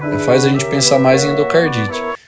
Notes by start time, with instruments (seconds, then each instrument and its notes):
0.00 tuba D4, trombone E4, horn G#4, trumpet B4
0.28 trombone F#4
0.53 tuba C#4, trombone G4, horn A#4, trumpet E5
0.79 tuba B3, horn B4
1.08 tuba A#3, trombone F#4, horn C#5
1.61 tuba B3, horn B4, trumpet D5
1.88 trombone E4, horn A#4, trumpet C#5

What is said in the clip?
faz a gente pensar mais em endocardite.